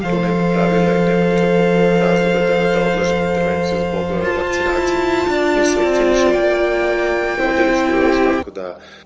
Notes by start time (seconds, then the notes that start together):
0.00 F3 A4 C5 F5
4.21 F4 A5
4.73 E4
5.27 D4 D5
5.82 C4
6.32 A#3 G5
7.37 C4 E4 C5
7.91 G4